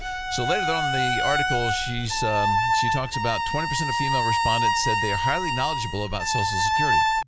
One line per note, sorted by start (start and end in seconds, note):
0.00 2.07 F#5
2.09 3.12 A5
3.12 6.20 A#5
6.20 7.23 A5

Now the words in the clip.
So later on in the article, she's um, she talks about 20% of female respondents said they are highly knowledgeable about Social Security